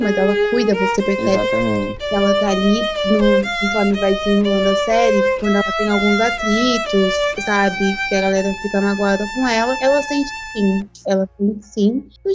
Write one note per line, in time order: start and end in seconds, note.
0.00 0.72 G#4
0.72 0.97 A#4
0.98 1.97 C5
2.00 2.47 D5
2.47 2.96 D#5
2.96 3.19 D5
3.19 3.42 C5
3.42 3.91 F5
3.93 4.43 D#5
4.44 4.90 D5
4.90 5.39 C5
5.44 5.89 E5
5.89 6.38 F5
6.38 6.86 E5
6.86 7.35 D5
7.35 8.34 G5
8.35 10.81 A5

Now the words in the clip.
mas ela cuida, você percebe Exatamente. que ela tá ali, no, conforme vai desenrolando a série, quando ela tem alguns atritos, sabe, que a galera fica magoada com ela, ela sente sim, ela sente sim, do